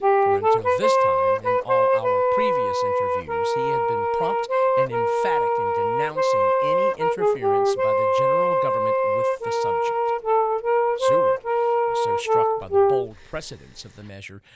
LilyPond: \new Staff \with { instrumentName = "saxophone" } { \time 4/4 \tempo 4 = 147 g'4 a'8 b'8 c''4. b'8 | c''4 b'2. | ais'2. c''4 | ais'2. c''4~ |
c''4 ais'8 gis'8 g'4 c''4~ | c''2. ais'4~ | ais'4 a'4 ais'4 c''4 | ais'2 a'4 g'4 | }